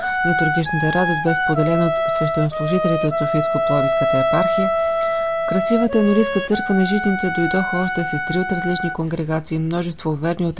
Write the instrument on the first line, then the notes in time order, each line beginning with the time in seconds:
clarinet
0.00 F#5
0.64 G#5
1.25 F#5
1.54 E5
2.50 D#5
3.09 E5
5.88 C#5
6.51 F#5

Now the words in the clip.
Литургичната радост бе споделена от свещенослужителите от Софийско-Плориската епархия, в красивата енорийска църква на Житница дойдоха още сестри от различни конгрегации, множество верни от